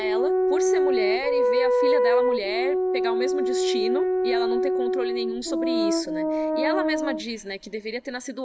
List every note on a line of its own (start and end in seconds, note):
0.00 1.20 F#4
1.22 2.42 B4
2.43 5.43 F#4
5.45 6.04 E4
6.04 7.24 D#4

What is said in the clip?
ela por ser mulher e ver a filha dela mulher pegar o mesmo destino e ela não ter controle nenhum sobre isso, né? E ela mesma diz, né, que deveria ter nascido